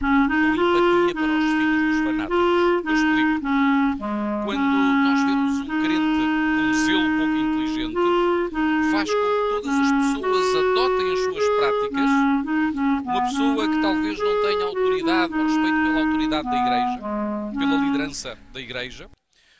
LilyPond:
\new Staff \with { instrumentName = "clarinet" } { \time 4/4 \tempo 4 = 106 cis'8 dis'8 f'4 dis'2 | f'4 dis'4 cis'4 gis4 | cis'2 dis'2~ | dis'2 f'4 dis'4 |
gis'4 cis'4 fis'2 | gis'4 cis'4 dis'8 cis'8 b8 cis'8 | dis'4 gis'4 fis'8 e'8 dis'4~ | dis'4 b4 gis4 cis'4 | }